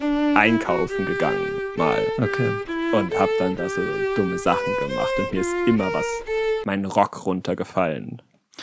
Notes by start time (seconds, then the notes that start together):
0.00 D4
0.43 E4
0.66 F#4
0.88 G4
1.77 A4
2.21 G4
2.67 E4
3.10 A4
3.57 G4
4.46 B4
4.88 C5
5.35 F4
5.77 A#4
6.26 A4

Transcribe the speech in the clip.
einkaufen gegangen mal Okay. und habe dann da so dumme Sachen gemacht und mir ist immer was, mein Rock runtergefallen.